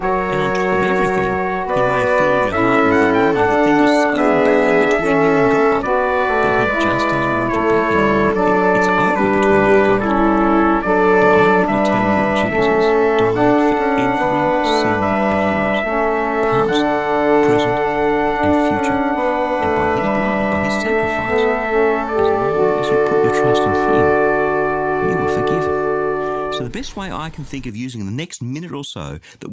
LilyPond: <<
  \new Staff \with { instrumentName = "trumpet" } { \time 4/4 \tempo 4 = 72 cis''2 d''4 e''8 fis''16 g''16 | fis''4 e''2 d''4~ | d''4 cis''4 d''4 b'4 | a'4 d''4 e''2 |
fis''2 e''2 | fis''1 | e''2~ e''8 d''4.~ | d''1 | }
  \new Staff \with { instrumentName = "viola" } { \time 4/4 ais'2 b'4 a'4~ | a'4 gis'4 a'4 b'4~ | b'4 a'2 g'4 | e'4 a'4 b'4 a'4~ |
a'4 b'2 a'4~ | a'2. b'4~ | b'4 a'2.~ | a'1 | }
  \new Staff \with { instrumentName = "saxophone" } { \time 4/4 fis'2. e'4 | d'4 b4 cis'4 fis'4 | e'2 d'2 | cis'4 d'2 cis'4 |
d'2. cis'4 | d'1~ | d'4. b8 cis'8 g'8 fis'4~ | fis'1 | }
  \new Staff \with { instrumentName = "bassoon" } { \time 4/4 fis2 b4 cis'4 | d'2 cis'4 b8 a8 | gis4 a8 g8 fis4 g4~ | g4 fis4 g4 a4 |
d'8 cis'8 b8 a8 g4 a4 | d2 d'8 cis'8 b8 a8 | g4 a2 d4~ | d1 | }
>>